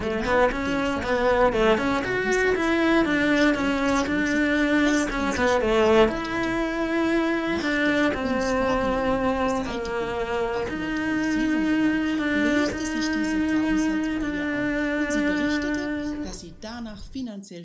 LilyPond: \new Staff \with { instrumentName = "cello" } { \time 4/4 \tempo 4 = 118 a8 b8 cis'4 b4 a8 cis'8 | fis'4 e'4 d'4 cis'4 | d'2 cis'8 b8 a4 | e'2. d'4 |
c'2. ais4~ | ais4 dis'2. | d'4 dis'2. | d'1 | }